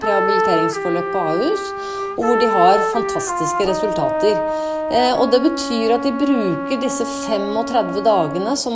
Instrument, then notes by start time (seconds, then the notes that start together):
trombone
0.01 A4
0.72 G4
2.22 A4
2.93 G4
3.27 F4
3.66 D#4
5.14 C#4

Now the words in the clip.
prehabiliteringsforløp på Ahus. Og hvor de har fantastiske resultater. Eh, og det betyr at de bruker disse 35 dagene som